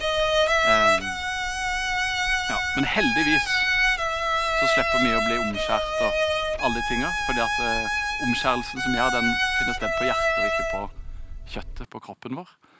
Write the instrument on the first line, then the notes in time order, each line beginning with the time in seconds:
violin
0.00 D#5
0.48 E5
1.00 F#5
2.96 G#5
3.46 F#5
3.97 E5
5.54 D#5
6.58 G#5
8.76 F#5
9.80 E5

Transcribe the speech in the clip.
Um, ja, men heldigvis så slipper vi å bli omskjært og alle de tinga. fordi at uh, omskjærelsen som gjør, den finner sted på hjertet og ikke på kjøttet på kroppen vår.